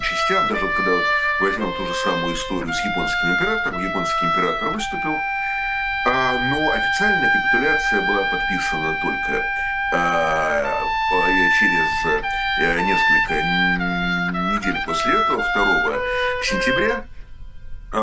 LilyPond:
\new Staff \with { instrumentName = "oboe" } { \time 4/4 \tempo 4 = 113 e''4 d''2 c''4~ | c''4 f''2 e''4~ | e''4 g''2.~ | g''1~ |
g''1 | a''2. g''4 | a''4 g''4 f''4 e''8 f''16 g''16 | e''4 f''4 b'4 c''4 | }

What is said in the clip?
частям. Даже вот когда вот возьмем ту же самую историю с японским императором, японский император выступил, но официальная капитуляция была подписана только а, через э, несколько недель после этого, 2 сентября. А,